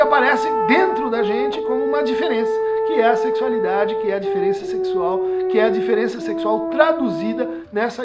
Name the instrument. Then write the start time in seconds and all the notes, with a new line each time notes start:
horn
0.00 A4
1.14 G#4
1.53 A4
4.21 G4
4.62 F#4
6.15 E4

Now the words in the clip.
aparece dentro da gente como uma diferença, que é a sexualidade, que é a diferença sexual, que é a diferença sexual traduzida nessa